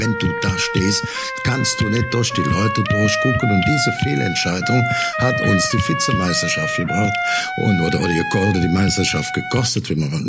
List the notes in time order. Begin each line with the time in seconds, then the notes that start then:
0.02 A#4
1.14 C5
2.28 C#5
2.84 D#5
3.40 F5
3.96 F#5
4.61 F5
5.12 D#5
5.70 C#5
6.27 D#5
6.87 F5
7.42 F#5
7.99 G#5
8.54 F#5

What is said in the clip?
Wenn du da stehst, kannst du nicht durch die Leute durchgucken und diese Fehlentscheidung hat uns die Vizemeisterschaft gebracht und oder oder, oder die Meisterschaft gekostet, wie man.